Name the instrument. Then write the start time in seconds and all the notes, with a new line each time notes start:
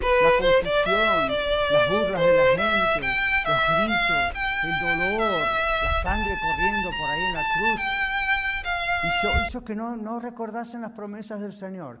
violin
0.02 B4
0.40 C5
0.64 D5
0.85 E5
1.29 D5
2.15 C5
2.57 E5
3.02 G5
3.44 E5
3.87 F5
4.34 G5
5.18 E5
6.05 A5
6.91 A#5
7.35 A5
7.77 G5
8.64 F5